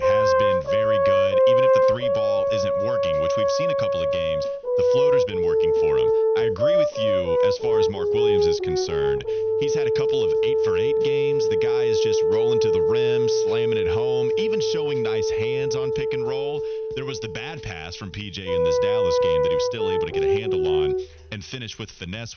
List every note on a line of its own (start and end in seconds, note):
0.00 0.64 C5
0.64 1.30 C#5
1.30 1.96 C5
1.99 4.62 C#5
4.63 5.29 B4
5.30 6.58 A4
6.58 6.91 D5
6.92 7.24 C#5
7.24 7.57 B4
7.60 7.93 A4
7.94 8.59 G#4
8.59 8.87 F#4
8.87 9.20 G#4
9.24 18.45 A4
18.45 19.77 B4
19.77 20.10 A4
20.12 20.42 G4
20.42 21.07 F#4